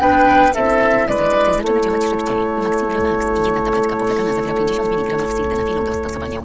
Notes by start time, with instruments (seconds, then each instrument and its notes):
0.00 bassoon B3, clarinet D4, oboe B4, flute G5
0.52 bassoon C4, clarinet E4, oboe A4, flute E5
1.07 bassoon G#3, oboe B4, flute D5
1.61 bassoon A3, oboe A4, flute C#5